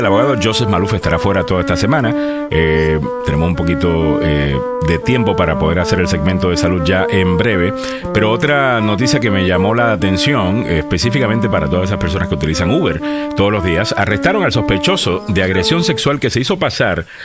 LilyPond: \new Staff \with { instrumentName = "bassoon" } { \time 4/4 \tempo 4 = 120 d'4 a4 b4 cis'4 | d'4 ais4 b4 cis'4 | d'4 b4 a4 g8 a8 | g4 d'8 c'8 ais4 c'4 |
f4 f'8 e'8 d'8 c'8 ais8 c'8 | d'2 g2~ | g4 c'4 d'4 e'4 | cis'4 d'4 gis4 a4 | }